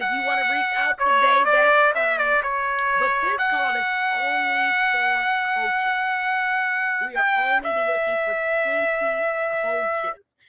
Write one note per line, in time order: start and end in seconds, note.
0.00 0.97 F#5
0.98 1.45 C#5
1.45 1.93 D5
1.95 2.18 E5
2.18 2.42 D5
2.42 3.38 C#5
3.38 7.13 F#5
7.14 7.63 G5
7.63 10.17 E5